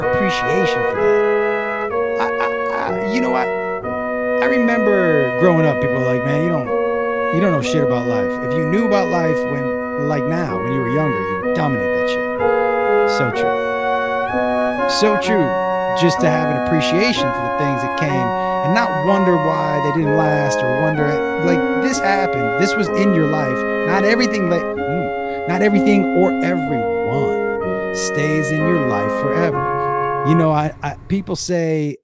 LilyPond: <<
  \new Staff \with { instrumentName = "trumpet" } { \time 4/4 \tempo 4 = 63 dis''4 e''4 cis''4 e''4 | dis''2. cis''4 | dis''2. cis''4 | dis''4 f''4 fis''4 gis''4 |
ais''4 gis''2 ais''4~ | ais''4 gis''4 fis''4 f''4 | dis''2 f''2~ | f''4 dis''2 cis''4 | }
  \new Staff \with { instrumentName = "horn" } { \time 4/4 b'2 cis''4 ais'4 | b'2. cis''4 | b'2. ais'4 | b'2 cis''4 dis''8 cis''8~ |
cis''4 dis''4 cis''2~ | cis''4 c''4 ais'4 gis'4~ | gis'1 | ais'2 gis'2 | }
  \new Staff \with { instrumentName = "trombone" } { \time 4/4 fis'4 gis'4 fis'2~ | fis'1~ | fis'1~ | fis'4 gis'4 fis'4. f'8 |
fis'2 f'4 fis'4 | f'4 dis'4 cis'2 | c'2 cis'2~ | cis'2 c'4 f'4 | }
  \new Staff \with { instrumentName = "tuba" } { \time 4/4 b8 ais8 gis4 ais4 fis4 | b2. ais4 | b2. fis4 | b4 ais8 gis8 ais4 b8 cis'8 |
fis4 b4 cis'4 fis4~ | fis4 gis4 ais8 c'8 cis'4 | gis2 cis'4 c'4 | ais8 gis8 fis4 gis4 cis4 | }
>>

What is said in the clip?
appreciation for that. I, I, I you know what? I remember growing up, people were like, man, you don't, you don't know shit about life. If you knew about life when, like now, when you were younger, you would dominate that shit. So true. So true. Just to have an appreciation for the things that came and not wonder why they didn't last or wonder like this happened. This was in your life. Not everything like mm, not everything or everyone stays in your life forever. You know, I, I people say